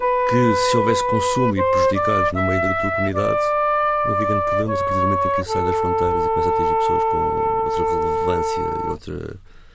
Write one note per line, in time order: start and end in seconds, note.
0.00 1.54 B4
1.56 1.93 C5
1.93 2.32 D5
2.34 3.12 E5
3.12 4.65 D5
4.65 5.43 C#5
5.45 8.96 A4